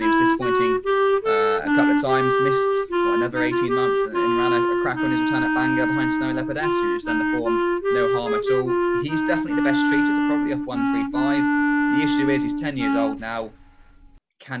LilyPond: \new Staff \with { instrumentName = "clarinet" } { \time 4/4 \tempo 4 = 146 e'4 fis'4 g'4 a'4 | d'4 g'2 f'4 | dis'8 f'8 g'4 f'2 | dis'1 |
f'4 dis'4 f'4 g'4 | gis'8 g'8 f'4 dis'4 d'4~ | d'2 cis'4 d'4~ | d'2. cis'4 | }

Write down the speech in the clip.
he was disappointing uh, a couple of times, missed what, another 18 months and, and ran a, a, crack on his return at Bangor behind Snow Leopardess, who's done the form no harm at all. He's definitely the best treated, probably off 135. The issue is he's 10 years old now. Can